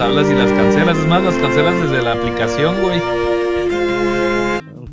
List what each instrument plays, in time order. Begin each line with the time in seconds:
0.00 cello G3, viola D4, violin G4 A#4
0.89 cello A3, viola C4, violin F4 C5
1.84 cello A#3, viola A#3, violin D5
2.74 viola F4, violin A#4
3.69 cello G#3, violin C5 F5